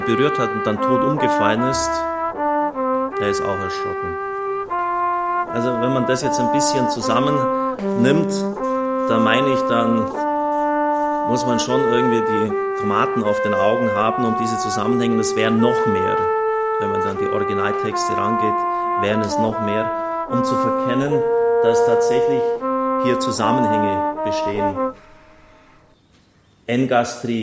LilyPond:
\new Staff \with { instrumentName = "trombone" } { \time 4/4 \tempo 4 = 77 g'4 c'8 d'8 e'4 d'8 c'8 | g'2 f'4 e'4 | d'4 c'4 g4 c'4~ | c'4 d'2 a'4 |
g'4 c''4 fis'4 g'4 | a'2 g'4 f'4~ | f'8 e'16 d'16 e'4 c'4 ais4~ | ais4 c'4 d'4 dis'8 d'16 c'16 | }